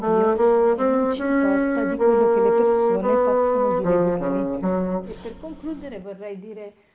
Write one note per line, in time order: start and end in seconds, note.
0.00 0.36 A3
0.36 0.76 A#3
0.76 1.17 C4
1.17 1.98 C#4
1.98 2.99 A#3
3.01 3.82 B3
3.83 4.19 F3
4.19 4.59 C#3
4.61 5.02 F#3